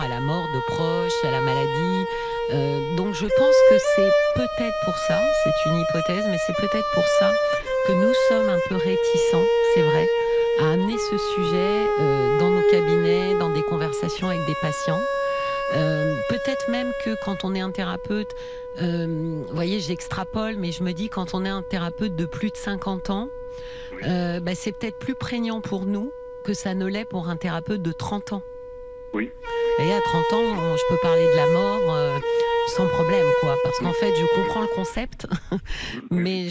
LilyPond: \new Staff \with { instrumentName = "violin" } { \time 4/4 \tempo 4 = 55 ais'2. c''8 d''8 | dis''2 d''4 c''4 | ais'2 gis'2~ | gis'4 cis''2. |
b'1~ | b'1~ | b'2. ais'4 | b'4. ais'8 b'4 ais'4 | }